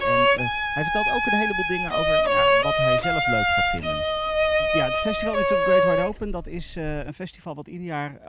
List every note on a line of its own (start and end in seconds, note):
0.00 0.37 C#5
0.37 1.89 G#5
1.90 2.26 D#5
2.26 2.62 C#5
2.62 3.00 D#5
3.02 3.78 F5
3.82 5.33 D#5
5.33 6.09 C#5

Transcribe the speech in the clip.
En uh, hij vertelt ook een heleboel dingen over ja, wat hij zelf leuk gaat vinden. Ja, het festival Into the Great Wide Open, dat is een festival wat ieder jaar